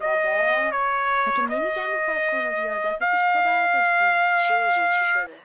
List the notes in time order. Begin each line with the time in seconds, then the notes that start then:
0.00 D#5
0.71 C#5
1.49 D#5
3.00 F5